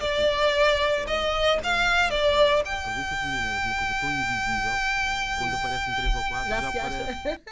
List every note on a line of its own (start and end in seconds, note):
0.00 1.05 D5
1.06 1.59 D#5
1.63 2.10 F5
2.10 2.63 D5
2.65 7.37 G5